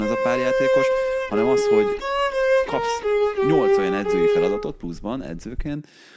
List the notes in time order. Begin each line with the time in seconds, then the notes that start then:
0.00 C5
1.30 G#4
2.00 C#5
2.32 C5
2.68 A#4
3.02 G#4
3.36 G4
4.03 G#4